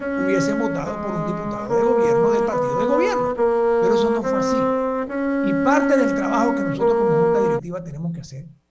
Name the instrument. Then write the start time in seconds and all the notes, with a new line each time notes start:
bassoon
0.00 C#4
0.85 G#3
1.68 A#3
2.50 B3
3.36 A#3
4.22 C4
5.07 C#4
6.79 A#3